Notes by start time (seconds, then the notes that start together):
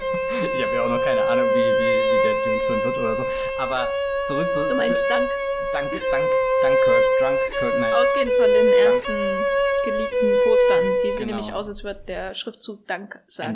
0.00 C5
3.76 C#5
6.00 C5
7.52 C#5
8.26 B4
9.03 C#5
10.11 B4